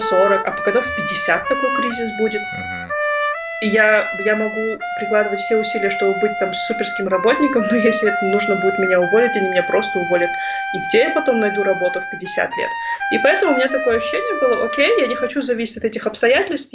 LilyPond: \new Staff \with { instrumentName = "trumpet" } { \time 4/4 \tempo 4 = 125 a'4 d''2 cis''4 | fis''2 d''4 e''4~ | e''2 f''2~ | f''2~ f''8. c''4 dis''16~ |
dis''8. f''2 g''4~ g''16~ | g''1~ | g''4. gis''8 ais''4 g''4 | f''8 dis''8 d''2. | }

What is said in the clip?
40, а когда в 50 такой кризис будет. Я, я могу прикладывать все усилия, чтобы быть там суперским работником, но если это нужно будет меня уволить или меня просто уволят, и где я потом найду работу в 50 лет? И поэтому у меня такое ощущение было, окей, я не хочу зависеть от этих обстоятельств,